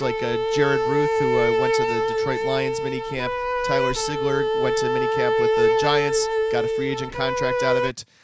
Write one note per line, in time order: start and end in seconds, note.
0.00 3.16 A4
3.18 3.94 B4
3.94 7.10 A4
7.13 7.91 B4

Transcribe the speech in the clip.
like uh, Jared Ruth, who uh, went to the Detroit Lions minicamp, Tyler Sigler went to minicamp with the Giants, got a free agent contract out of it.